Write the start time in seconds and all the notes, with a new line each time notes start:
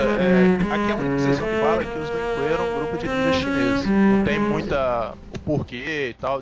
0.00 G#3
0.19 F#3
0.62 G#3
0.98 C#3
1.39 A3
1.82 A#3
3.05 C4
3.42 C#4
3.84 G3
4.26 G#3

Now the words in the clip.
É, aqui a única descrição que fala é que os Lin Kuei eram um grupo de ninjas chineses. Não tem muita o porquê e tal.